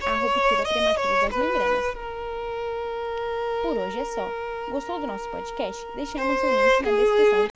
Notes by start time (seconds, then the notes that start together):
0.00 C#5
0.64 D#5
0.96 C#5
1.30 B4
1.94 A#4
6.17 C5
6.84 G#4